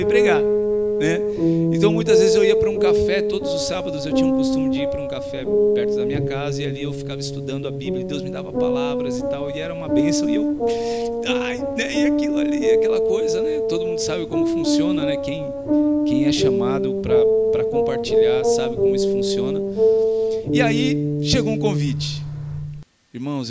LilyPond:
\new Staff \with { instrumentName = "tuba" } { \time 4/4 \tempo 4 = 88 gis2 e4 a4 | gis4 cis'4 c'4 cis'4 | gis4 cis2~ cis8 fis8~ | fis8 b4 cis'4 d'4 ais8~ |
ais8 b8 cis'8 d'4 a4.~ | a4 e'8 d'8 cis'4 d'4 | g4 a4 ais8 a8 ais8 g8~ | g4 a4 d2 | }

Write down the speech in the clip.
ir pregar. Né? Então, muitas vezes eu ia para um café, todos os sábados eu tinha um costume de ir para um café perto da minha casa, e ali eu ficava estudando a Bíblia, e Deus me dava palavras e tal, e era uma bênção, e eu, ai, né, e aquilo ali, aquela coisa, né? Todo mundo sabe como funciona, né? Quem, quem é chamado para compartilhar sabe como isso funciona. E aí chegou um convite. Irmãos,